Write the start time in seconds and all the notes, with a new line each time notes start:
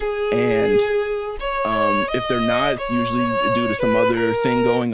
0.00 G#4
1.39 C#5
2.08 D#5
2.77 C#5
3.79 B4
4.15 A#4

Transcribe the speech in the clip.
And um, if they're not, it's usually due to some other thing going